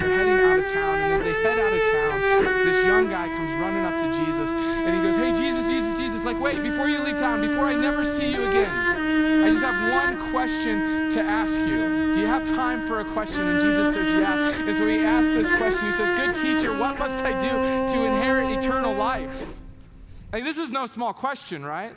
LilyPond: \new Staff \with { instrumentName = "cello" } { \time 4/4 \tempo 4 = 99 fis'4 g'4 a'4. g'8 | fis'4 e'2.~ | e'2~ e'8. d'4~ d'16~ | d'4.~ d'16 g'8 f'8 dis'4 f'16~ |
f'8. dis'2.~ dis'16~ | dis'2 d'4 dis'8 d'8 | dis'4. f'16 fis'16 f'4 dis'8 cis'8 | c'1 | }